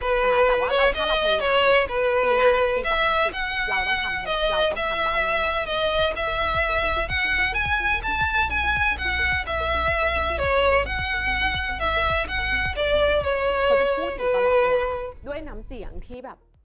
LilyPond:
\new Staff \with { instrumentName = "violin" } { \time 4/4 \tempo 4 = 127 b'4. cis''8 dis''4 cis''4 | b'2 e''4 fis''4~ | fis''4 dis''4 e''2 | dis''4 e''2 fis''4 |
gis''4 a''4 gis''4 fis''4 | e''2 cis''4 fis''4~ | fis''4 e''4 fis''4 d''4 | cis''2 b'2 | }